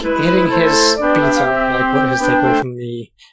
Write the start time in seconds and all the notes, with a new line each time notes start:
0.00 G#3 E4 B4
0.48 A3 A4 C5
0.95 B3 D4 G4 D5
1.20 E5
1.34 F5
1.46 C4 E5
1.70 C5
1.93 G5
2.17 B3 D4
2.42 A3 C5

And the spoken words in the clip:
hitting his beats on like what his takeaway from the